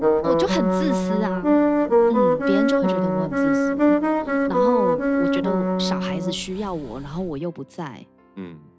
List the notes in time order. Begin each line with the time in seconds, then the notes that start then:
0.00 D#3
0.21 E3
0.47 F#3
1.42 D4
1.89 A#3
2.12 B3
2.39 C#4
2.81 F#3
3.29 C#4
3.77 D4
4.01 D#4
4.26 C#4
4.51 B3
4.97 C#4
5.42 F#3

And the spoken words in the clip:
我就很自私啊。嗯，别人就会觉得我很自私，然后我觉得小孩子需要我，然后我又不在，嗯，